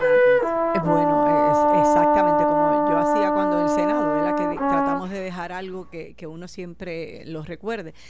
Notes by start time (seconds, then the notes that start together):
0.00 B4
0.41 E4
0.84 D4
4.58 C#4